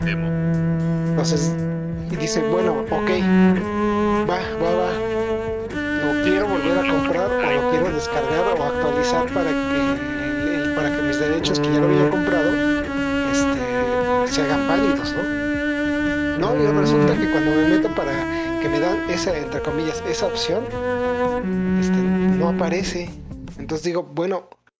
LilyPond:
\new Staff \with { instrumentName = "cello" } { \time 4/4 \tempo 4 = 84 e2. a4 | gis8 fis8 gis4 a2 | d'4 cis'4 b4 ais4 | b4 cis'4 d'2 |
d4 d'4 cis'4 b4 | cis'4 d'2 d4 | dis'4 e'2 ais4~ | ais4 b4 fis2 | }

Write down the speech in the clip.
Demo. Entonces, y dice, bueno, ok, va, va, va. Lo quiero volver a comprar o lo quiero descargar o actualizar para que el, el- para que mis derechos que ya lo había comprado este se hagan válidos, ¿no? No, y resulta que cuando me meto para que me dan esa, entre comillas, esa opción, este, no aparece. Entonces digo, bueno,